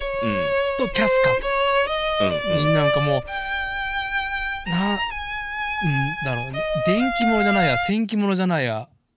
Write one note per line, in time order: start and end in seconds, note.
0.00 0.93 C#5
0.93 1.40 C5
1.41 1.86 C#5
1.86 2.29 D#5
2.29 3.22 D5
3.27 4.65 G5
4.65 5.11 A#5
5.11 6.50 G#5
6.53 6.99 D#5
6.99 7.90 F5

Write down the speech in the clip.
うん。とキャスカ？うん。うにん。なんかもう、な、うんだろうね。電気物じゃないや、戦記物じゃないや、